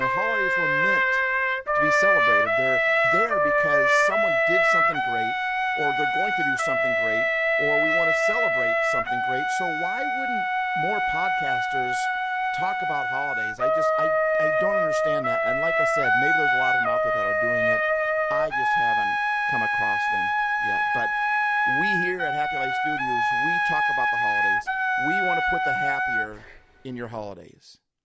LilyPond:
\new Staff \with { instrumentName = "trumpet" } { \time 4/4 \tempo 4 = 73 c''2 d''4 e''4 | d''4 e''4 fis''2 | e''2. fis''4~ | fis''1~ |
fis''8 dis''2 e''4 fis''8~ | fis''8 dis''2 gis''4.~ | gis''2. fis''4 | gis''2 fis''2 | }